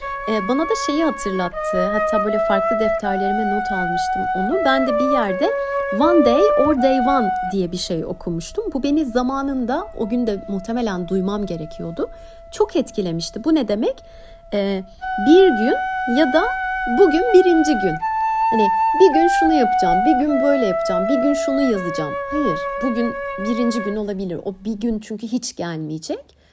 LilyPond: \new Staff \with { instrumentName = "flute" } { \time 4/4 \tempo 4 = 80 cis''2 dis''4 e''4 | fis''2 e''8 d''8 cis''4 | d''4 fis''4 e''2~ | e''1~ |
e''1 | fis''1 | a''4. g''8 fis''4 e''4~ | e''4 cis''2. | }